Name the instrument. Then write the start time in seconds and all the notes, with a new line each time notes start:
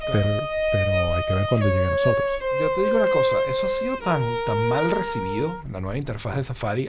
violin
0.00 D#5
1.60 C#5
2.40 C5
4.00 A#4